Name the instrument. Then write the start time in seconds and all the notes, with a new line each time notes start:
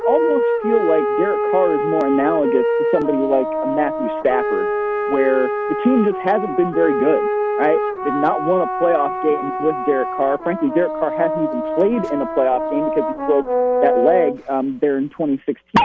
trombone
0.00 A#4
0.61 G#4
2.42 A#4
3.03 D#4
4.29 G#4
6.11 F#4
6.72 G#4
7.95 F#4
10.40 E4
10.68 D#4
11.90 E4
12.55 D#4
13.16 C#4
13.43 B3